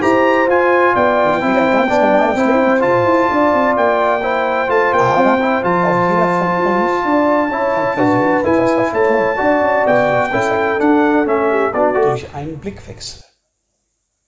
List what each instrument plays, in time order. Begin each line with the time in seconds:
0.00 tuba E4, trombone G4, horn C5, trumpet A#5
0.47 tuba F4, trombone F4, trumpet G#5
0.94 tuba B3, horn D5, trumpet G5
1.40 tuba C4, trombone E4, horn C5
1.88 tuba B3, trombone D4, horn D5
2.35 tuba C4, trombone E4, horn C5
2.79 trombone F4, tuba F4, trumpet A5
3.04 tuba E4
3.29 tuba D4, horn D5
3.53 tuba C4
3.76 tuba A#3, trumpet G5
4.22 trombone E4, horn C5
4.67 tuba A3, trombone F4, trumpet A5
4.92 tuba A#3, trumpet G5
5.15 tuba C4
5.41 trombone E4
5.62 tuba F3, trombone F4, trumpet A5
6.57 tuba F4
7.04 tuba D4, horn D5
7.48 tuba C#4, trombone E4, horn C#5
7.96 tuba D4, trombone F#4, horn B4
8.43 trombone E4, tuba E4, trumpet G#5
8.91 tuba A3, horn C#5, trumpet A5
9.36 tuba D4, trombone F#4, horn D5
9.61 tuba C#4
9.86 tuba B3, trumpet G5
10.30 tuba C#4, trombone E4, horn A4
10.78 trombone D4, tuba D4, trumpet F#5
11.25 tuba A3, trombone C#4, trumpet E5
11.50 horn G4
11.73 tuba B3, trombone D4, horn F#4, trumpet D5
11.94 tuba A3, trombone F#4